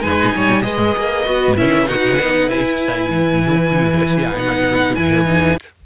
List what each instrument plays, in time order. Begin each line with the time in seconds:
0.00 cello G#3, viola D#4, violin B4 G#5
0.35 cello G3, violin C#5
0.61 cello G#3, viola G#4, violin B4 D#5
0.96 cello A#3
1.25 cello B3, viola F#4
1.56 cello C#4, viola E4, violin E5
1.86 cello D#4, viola F#4, violin F#5
2.20 cello B3, viola D#4
2.47 cello E4, viola E4, violin G#5
3.09 cello E3
4.31 cello B3, viola D#4
4.38 violin F#5
4.94 cello E3, viola E4, violin G#5
5.24 viola D#4